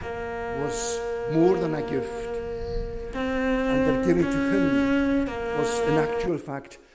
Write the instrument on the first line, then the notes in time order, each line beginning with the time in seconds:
cello
0.01 A#3
3.13 C4
4.22 C#4
5.27 A#3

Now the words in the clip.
was more than a gift, and their giving to him was, in actual fact,